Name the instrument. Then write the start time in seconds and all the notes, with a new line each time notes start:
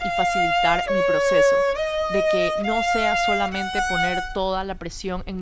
violin
0.00 F5
0.87 C#5
1.75 D#5
2.63 F5
3.51 F#5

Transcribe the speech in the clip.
y facilitar mi proceso, de que no sea solamente poner toda la presión en